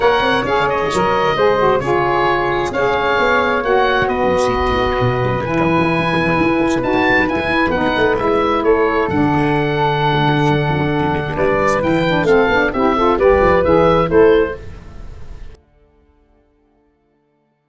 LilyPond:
<<
  \new Staff \with { instrumentName = "oboe" } { \time 4/4 \tempo 4 = 132 fis''4 f''8 dis''2~ dis''8 | cis''2 f''2 | fis''4 dis''2. | gis''2. a''4 |
gis''4 fis''4 e''4 cis''4 | fis''1~ | fis''4 d''4 g''4 f''4 | e''4 d''4 e''4 c''4 | }
  \new Staff \with { instrumentName = "flute" } { \time 4/4 cis''2. c''4 | gis'2 cis''2~ | cis''4 b'2.~ | b'1~ |
b'2. a'4~ | a'1~ | a'4 b'2 a'4 | g'8 a'8 b'2 a'4 | }
  \new Staff \with { instrumentName = "saxophone" } { \time 4/4 ais'4 gis'4 ais'4 gis'8 fis'8 | f'2 gis'2 | fis'1 | e'2. fis'4 |
e'4 dis'4 e'2 | d'1~ | d'2 e'8 d'8 c'8 d'8 | e'8 f'8 g'4 gis'4 e'4 | }
  \new Staff \with { instrumentName = "tuba" } { \time 4/4 ais8 c'8 cis'4 fis4 gis4 | cis2 cis'4 b4 | ais4 b2 b,4 | e2 e'4 dis'4 |
e'4 b8 a8 gis4 a4 | d1~ | d4 g4 e4 a8 b8 | c'4 g8 f8 e4 a4 | }
>>